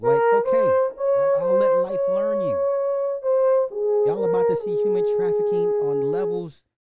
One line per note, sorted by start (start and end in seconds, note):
0.02 0.44 A#4
0.44 0.90 C5
0.96 1.40 C#5
1.40 1.86 C5
1.87 3.22 C#5
3.22 3.68 C5
3.70 4.15 G#4
4.15 4.59 A#4
4.59 6.44 G#4